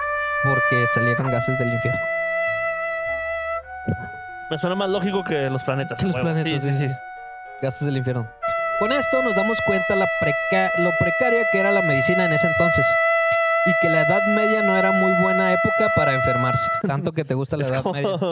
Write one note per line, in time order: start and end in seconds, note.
0.00 1.20 D5
1.25 3.62 E5
3.62 8.42 F#5
8.42 16.82 E5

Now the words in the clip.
Porque salieron gases del infierno. Me suena más lógico que los planetas. Que los huevo. planetas, Sí, sí, sí. Gases del infierno. Con esto nos damos cuenta la preca- lo precaria que era la medicina en ese entonces. Y que la Edad Media no era muy buena época para enfermarse. Tanto que te gusta la Edad Media.